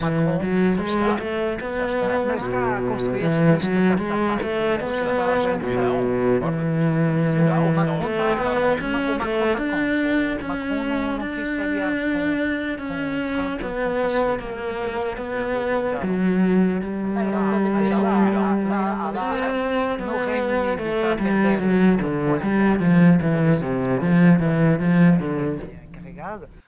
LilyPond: \new Staff \with { instrumentName = "cello" } { \time 4/4 \tempo 4 = 75 e8 fis8 gis8 a8 b4 b,4 | e8 fis8 gis8 a8 b4 b,4 | e2 a8 b8 cis'8 a8 | d'4 cis'4 d'2 |
cis'4 b4 ais4 b4 | fis4 g2. | c'4 b4 a8 g8 fis8 d8 | g8 f8 e8 c8 f8 e8 f8 d8 | }